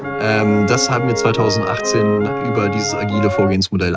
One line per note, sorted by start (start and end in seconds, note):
0.00 0.45 C#3
0.00 1.76 C#4
0.00 0.90 G#4
0.00 1.35 F5
0.45 0.67 C#4
0.67 0.89 C4
0.90 1.10 A#3
0.90 1.78 A#4
1.10 1.32 G#3
1.35 1.76 F#3
1.35 2.19 D#5
1.76 2.20 G#3
1.76 2.23 C4
1.76 3.10 G#4
2.19 3.09 C#3
2.19 2.87 C#4
2.19 3.52 F5
2.87 3.09 D#4
3.11 3.54 C#4
3.11 3.32 F4
3.11 3.54 C#5
3.32 3.54 F#4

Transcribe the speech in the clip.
das haben wir 2018 über dieses agile Vorgehensmodell